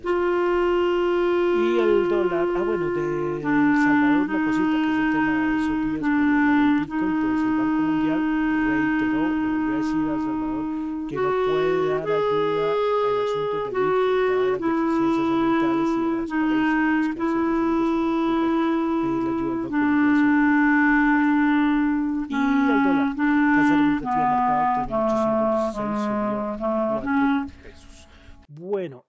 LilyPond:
\new Staff \with { instrumentName = "clarinet" } { \time 4/4 \tempo 4 = 70 f'1 | d'4 dis'2 d'4 | dis'1~ | dis'4 fis'4 gis'2 |
fis'4 e'2 dis'4 | e'2. d'4~ | d'2 cis'4 d'4 | b4 a4 gis4 a8 cis'8 | }